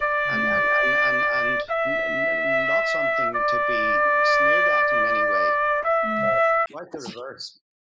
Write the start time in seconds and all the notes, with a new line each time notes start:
0.00 D5
1.68 E5
3.33 D5
5.83 E5